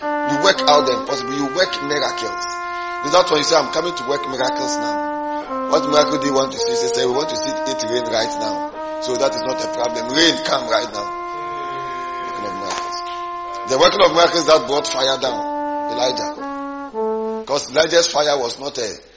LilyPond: \new Staff \with { instrumentName = "trombone" } { \time 4/4 \tempo 4 = 110 d'4 c'4 g'4 f'4~ | f'1 | d'2 c'2 | ais4 dis'2 d'4 |
dis'1 | f'1~ | f'2. e'4 | d'2 cis'4 a4 | }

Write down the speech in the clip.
You work out the impossible. You work miracles. That's why you say, I'm coming to work miracles now. What miracle do you want to see? They say, we want to see it rain right now. So that is not a problem. Rain come right now. Working of miracles. The working of miracles that brought fire down. Elijah. Because Elijah's fire was not a,